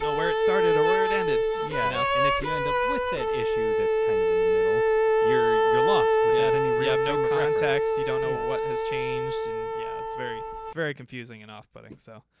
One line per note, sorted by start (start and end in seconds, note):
0.00 1.70 A4
1.71 1.93 B4
1.93 2.42 C#5
2.44 3.17 B4
3.18 10.73 A4